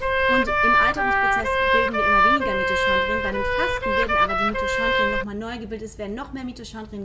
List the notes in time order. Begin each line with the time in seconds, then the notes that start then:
0.00 C5
0.46 D5
0.96 G4
1.43 C5
1.93 D5
2.40 C5
3.32 B4
3.81 C5
4.08 D5
4.27 E5
4.53 C5